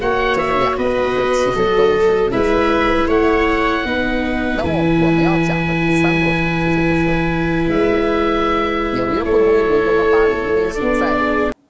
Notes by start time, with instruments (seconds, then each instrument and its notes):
0.00 tuba A#3, viola F#4 C#5, oboe F#5
0.37 oboe E5
0.77 tuba B3, viola B4, oboe D#5
1.55 tuba F#3, viola A4
2.31 tuba G#3, viola E4 B4, oboe E5
3.07 tuba A3, viola C#5, oboe F#5
3.84 tuba B3, viola D#4 B4
4.63 tuba E3, viola E4, oboe G#5
7.68 tuba G#3, oboe E5
9.24 tuba A3, viola A4, oboe C#5
10.74 viola D4, oboe D5
10.81 tuba B3
11.17 viola G#4